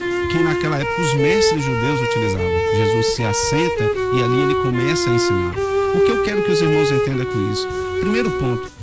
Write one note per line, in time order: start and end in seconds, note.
0.00 0.79 F4
0.80 1.17 A#4
1.17 1.56 A4
1.57 2.36 A#4
2.37 3.16 A4
3.18 3.76 A#4
3.76 3.95 G#4
3.95 4.73 F#4
4.73 5.52 F4
5.54 6.30 G4
6.30 7.09 G#4
7.12 8.68 F#4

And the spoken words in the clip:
que naquela época os mestres judeus utilizavam. Jesus se assenta e ali ele começa a ensinar. O que eu quero que os irmãos entendam com isso? Primeiro ponto,